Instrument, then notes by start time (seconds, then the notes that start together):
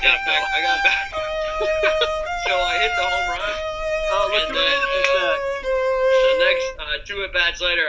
violin
0.00 G5
1.12 D#5
2.25 F5
3.39 D#5
4.53 C#5
5.62 C5